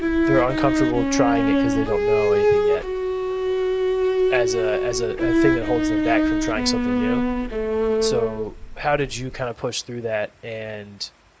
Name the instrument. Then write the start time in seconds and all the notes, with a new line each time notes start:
viola
0.00 E4
0.47 D#4
0.93 C#4
1.85 G#4
2.82 F#4
5.19 E4
5.61 D#4
6.55 B3
7.50 A3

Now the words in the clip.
they're uncomfortable trying it because they don't know anything yet. As a as a, a thing that holds them back from trying something new. So, how did you kind of push through that and